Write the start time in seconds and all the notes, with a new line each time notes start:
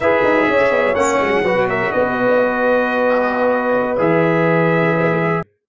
0.00 E4 G#4 B4 E5
0.24 D#4
0.48 C#4 C#5
0.70 B3
0.95 A#3 C#4 F#5
1.20 G#3
1.43 F#3 F#4 B4
1.68 A#4 E5
1.92 B3 B4 D#5
3.97 E3 G#4 E5